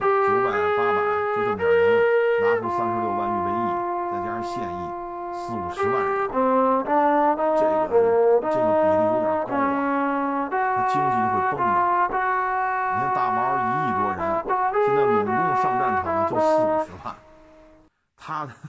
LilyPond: \new Staff \with { instrumentName = "trombone" } { \time 4/4 \tempo 4 = 114 g'4 gis'2 ais'4~ | ais'4 f'2.~ | f'2. g'4 | c'4 d'4 dis'4 ais4 |
dis'2 cis'2 | fis'2 f'4 fis'4~ | fis'2. e'8 fis'8 | gis'4 fis'4. e'8 dis'4 | }